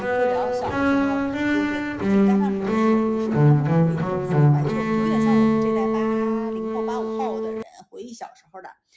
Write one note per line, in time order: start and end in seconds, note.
0.00 0.66 B3
0.70 1.33 C#4
1.33 1.99 D4
2.00 2.66 G3
2.67 3.33 A3
3.34 3.66 D3
3.66 3.99 E3
4.00 4.32 F#3
4.32 4.65 D3
4.67 7.62 A3